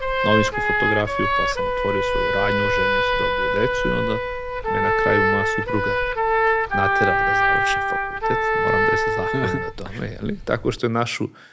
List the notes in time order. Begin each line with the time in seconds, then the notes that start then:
0.00 C5
0.52 G#4
1.06 C#5
1.55 B4
4.64 A4
5.66 B4
6.15 A4
6.70 G4
8.21 A4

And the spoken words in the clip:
novinsku fotografiju, pa sam otvorio svoju radnju, oženio se, dobio decu i onda me na kraju moja supruga naterala da završim fakultet. Moram da joj se zahvalim na tome, jeli? Tako što je našu